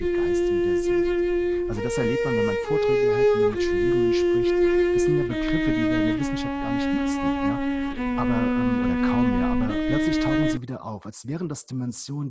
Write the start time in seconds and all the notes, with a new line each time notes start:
0.00 F4
1.76 A#4
2.64 G#4
3.53 F4
5.29 D#4
6.18 C#4
7.97 B3
9.69 D#4